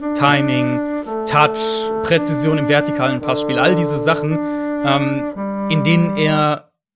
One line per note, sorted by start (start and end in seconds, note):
0.00 1.05 D4
1.05 2.12 A3
2.14 3.20 D4
3.20 4.27 D3
4.28 5.35 D4
5.35 6.42 G3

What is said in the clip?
Timing, Touch, Präzision im vertikalen Passspiel, all diese Sachen, ähm, in denen er